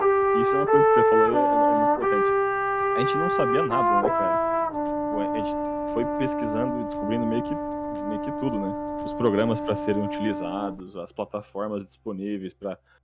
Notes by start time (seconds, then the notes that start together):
0.00 G4
0.66 A4
1.31 D4
2.02 G4
3.70 F4
4.05 E4
4.70 D4